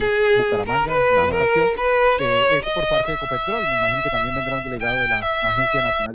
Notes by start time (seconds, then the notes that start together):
0.00 G#4
0.66 A#4
0.88 B4
1.31 A#4
1.77 B4
2.19 C#5
2.62 D#5
3.05 E5
4.79 G5
5.21 E5